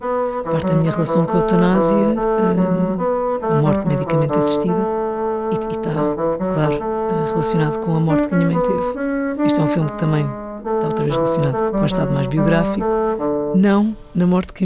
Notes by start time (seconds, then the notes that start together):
0.00 B3
0.44 E3
0.62 F#3
0.84 G#3
1.06 E3
1.26 A3
1.71 E3
2.15 A3
2.55 F#3
2.97 B3
3.41 A3
3.63 G3
3.84 F#3
4.05 E3
4.27 D3
4.66 A3
5.95 D3
6.16 E3
6.38 F#3
6.61 D3
6.79 A3
8.07 D4
8.30 C#4
8.52 B3
8.93 C#4
9.36 D4
9.79 G#3
10.63 A3
11.09 E3
11.51 A3
11.71 G3
11.89 F#3
12.35 G3
12.79 A3
13.17 D3